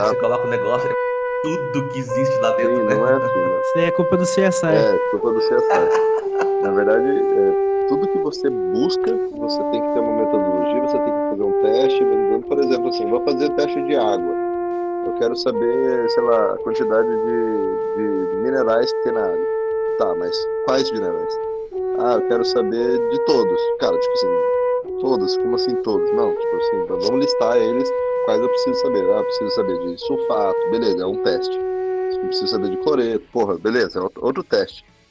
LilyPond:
\new Staff \with { instrumentName = "horn" } { \time 4/4 \tempo 4 = 58 b'2 c''2~ | c''8 b'8 a'4 g'2 | fis'4 d'2 g'4 | f'2. ais'4 |
a'1~ | a'4 fis'4 ais'4 b'4 | fis'4 gis'8 ais'8 b'2~ | b'4 ais'4 fis'2 | }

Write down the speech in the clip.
Que você coloca o um negócio, tudo que existe lá dentro, Sim, né? Não é assim, né? Isso aí é culpa do CSI. É, culpa do CSI. Na verdade, é, tudo que você busca, você tem que ter uma metodologia, você tem que fazer um teste. Por exemplo, assim, vou fazer teste de água. Eu quero saber, sei lá, a quantidade de, de minerais que tem na água. Tá, mas quais minerais? Ah, eu quero saber de todos. Cara, tipo assim, todos? Como assim todos? Não, tipo assim, vamos listar eles quais eu preciso saber. Ah, eu preciso saber de sulfato, beleza, é um teste. Eu preciso saber de cloreto, porra, beleza, é outro, teste.